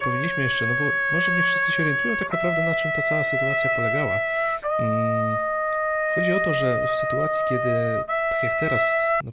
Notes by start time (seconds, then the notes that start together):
0.00 C#5
2.31 E5
4.63 D#5
8.08 E5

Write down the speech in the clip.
powinniśmy jeszcze, no bo może nie wszyscy się orientują tak naprawdę na czym ta cała sytuacja polegała. Mm, chodzi o to, że w sytuacji, kiedy tak jak teraz na